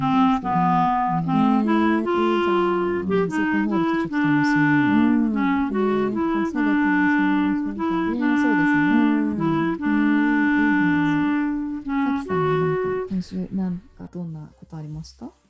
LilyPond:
\new Staff \with { instrumentName = "clarinet" } { \time 4/4 \tempo 4 = 147 c'4 b2 c'4 | e'4 f'2~ f'8 g'8 | dis'4 e'4 d'2~ | d'4 cis'4 fis'4 e'4 |
d'2. e'4 | d'2. e'4 | d'1~ | d'4 cis'4 fis'2 | }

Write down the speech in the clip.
来てほしい、ねえね、ー、いいじゃうんんそう考えるとちょっと楽しい、うん、えー、おしゃれ楽しみましょうじゃあ。ねそうですね、うん、えー、いい、いい話。はい。さきさんはなんか今週なんかどんなことありました？